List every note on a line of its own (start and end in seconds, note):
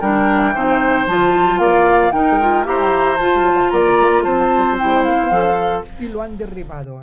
0.00 0.54 G3
0.00 0.54 D4
0.00 0.53 A#4
0.00 1.06 G5
0.54 1.06 C4
0.54 1.08 D#4
0.54 1.60 C5
1.06 1.58 F3
1.06 2.12 F4
1.06 1.58 A5
1.58 2.11 A#3
1.58 2.13 D5
1.58 2.11 F5
2.11 2.38 D#4
2.11 2.66 D#4
2.11 2.66 A#4
2.11 2.64 G5
2.40 2.64 F4
2.64 3.19 E4
2.64 3.17 G4
2.64 3.72 C5
2.64 3.17 A#5
3.17 3.71 F4
3.17 4.79 F4
3.17 3.69 A5
3.69 4.24 A#3
3.69 4.23 D5
3.69 4.22 A#5
4.23 5.30 C4
4.23 5.83 C5
4.23 4.76 A5
4.78 5.31 E4
4.78 5.03 G5
5.03 5.83 F5
5.30 5.83 F3
5.30 5.84 A4